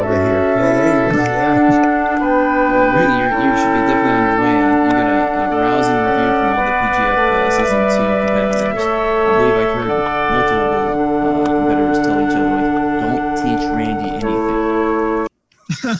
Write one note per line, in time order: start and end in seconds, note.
0.00 1.11 C#4
0.00 0.57 F#4
0.00 2.18 A4
0.00 1.12 E5
0.58 1.10 E4
1.10 3.28 D4
1.10 2.19 D4
1.10 2.23 F#5
2.19 3.28 B3
2.19 3.29 B4
2.19 4.39 G5
3.29 4.36 C#4
3.29 4.40 E4
3.29 5.47 A4
4.36 5.99 D4
4.36 5.47 D4
4.36 7.62 F#5
5.47 6.56 A4
5.47 8.75 D5
6.03 6.55 C#4
6.55 7.10 B3
6.55 8.73 B4
7.15 7.67 A3
7.62 8.76 G3
7.62 9.80 E5
8.73 9.83 A3
8.73 10.91 A4
8.73 9.84 C#5
9.83 14.19 D3
9.83 10.96 D5
9.83 14.22 F#5
10.93 14.20 D4
10.93 15.27 A4
14.20 15.27 A3
14.20 15.27 E4
14.20 15.27 C#5